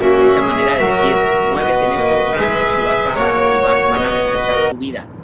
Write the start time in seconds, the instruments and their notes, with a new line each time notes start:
0.00 double bass A#3, trombone C#4, viola F#4, violin E5
0.39 double bass G#3, viola G#4
0.79 double bass F#3, trombone F#4, viola A#4
1.58 double bass B3, viola B4, violin D#5
1.95 double bass A#3
2.37 double bass G#3, trombone G#4, violin E5
3.15 double bass A#3, trombone F#4, violin C#5, viola C#5
3.94 double bass B3, violin D#5
4.37 viola B4
4.54 viola A#4